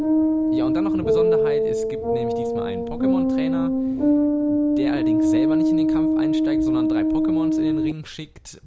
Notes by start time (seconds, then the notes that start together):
0.00 D#4
1.04 A3
2.02 A#3
2.99 C4
3.99 D4
4.94 D#4